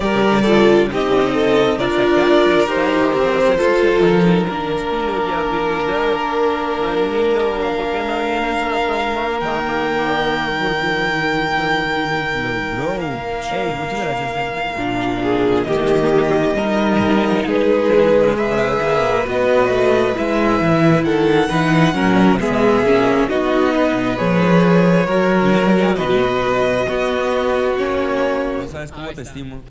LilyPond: <<
  \new Staff \with { instrumentName = "violin" } { \time 4/4 \tempo 4 = 67 d''4 dis''4 d''4 c''4~ | c''8 ais'2.~ ais'8~ | ais'8 f''2 g''4.~ | g''2~ g''8 f''4.~ |
f''4. dis''2 b'8~ | b'8 e''4 dis''4 e''4 fis''8~ | fis''4 e''4 dis''4 cis''4~ | cis''4 dis''2 cis''4 | }
  \new Staff \with { instrumentName = "violin" } { \time 4/4 ais'8 a'8 g'8 a'8 ais'2 | a'4 ais'2.~ | ais'1~ | ais'1~ |
ais'4 gis'8 g'4 ais'4 gis'8~ | gis'8 b'2. a'8 | b'8 ais'8 gis'4 fis'8 b'4. | ais'4 b'4 fis'2 | }
  \new Staff \with { instrumentName = "viola" } { \time 4/4 g'8 f'8 dis'4 f'4 g'4 | f'8. dis'16 d'2.~ | d'2~ d'8 dis'4.~ | dis'1~ |
dis'8 d'4 ais4 dis'4.~ | dis'8 gis'4 fis'4 e'4. | dis'8 cis'8 b8 cis'8 dis'4 gis'4 | fis'2 b4 cis'4 | }
  \new Staff \with { instrumentName = "cello" } { \time 4/4 g4 c'4 d'4 dis'8 c'8 | f'8 f8 ais2.~ | ais2~ ais8 dis4.~ | dis2~ dis8 ais4.~ |
ais8 ais,4 dis4 g4 gis8~ | gis4 ais8 b8 a8 gis8 e8 dis8 | e8 fis8 gis8 ais8 b4 f4 | fis4 b,4 b4 ais4 | }
>>